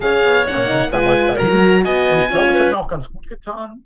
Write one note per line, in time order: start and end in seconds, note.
0.00 0.23 C#4
0.00 0.45 G#4
0.00 0.91 C#5
0.00 0.46 F5
0.24 0.46 B3
0.46 0.91 A#3
0.46 0.65 C#4
0.46 0.92 F#5
0.65 0.88 D#4
0.91 1.37 G#3
0.91 1.35 F4
0.91 1.34 B4
0.91 1.37 G#5
1.34 2.27 F#4
1.34 1.80 A#4
1.34 1.84 A#5
1.40 1.85 F#3
1.84 2.29 B3
1.84 2.29 D#5
1.84 2.74 G#5
2.29 2.74 C#4
2.29 2.74 F4
2.29 2.54 C#5
2.54 2.74 B4